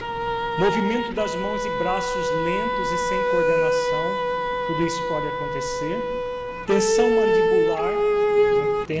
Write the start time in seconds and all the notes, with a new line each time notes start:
0.00 A#4
1.16 B4
6.66 A4
7.77 G#4